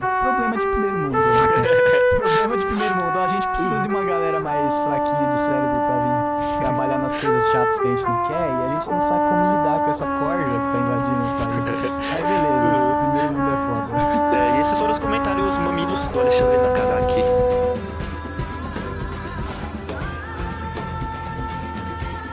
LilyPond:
\new Staff \with { instrumentName = "trombone" } { \time 4/4 \tempo 4 = 108 fis'4 g'4 a'4 b'4 | a'8 g'8 fis'2 g'4 | d'1~ | d'4 a'4 g'8 f'8 e'4 |
d'2 cis'2~ | cis'2 d'2 | cis'4 d'2 cis'4~ | cis'4 b2. | }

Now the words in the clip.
problema de primeiro mundo, né? problema de primeiro mundo. A gente precisa precisa de uma galera mais fraquinha de cérebro pra vir trabalhar nas coisas chatas que a gente não quer e a gente não sabe como lidar com essa corja que tá invadindo o país. Aí beleza, o primeiro mundo é foda. É, e esses foram os comentários mamilos do Alexandre Nakagaki.